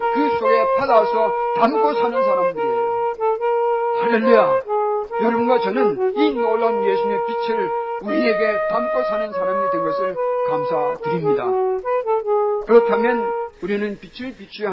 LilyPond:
\new Staff \with { instrumentName = "saxophone" } { \time 4/4 \tempo 4 = 142 ais'4 c''4 ais'2 | a'8 ais'8 c''4 ais'4. a'8 | ais'2 c''4 gis'4 | ais'4. gis'8 fis'8 gis'8 ais'4~ |
ais'2. dis''4~ | dis''2 cis''2 | b'2 ais'8 gis'8 fis'4 | b'8 a'8 gis'4 ais'2 | }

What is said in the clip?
그 속에 받아서 담고 사는 사람들이에요. 할렐루야! 여러분과 저는 이 놀라운 예수님의 빛을 우리에게 담고 사는 사람이 된 것을 감사드립니다. 그렇다면 우리는 빛을 비추어야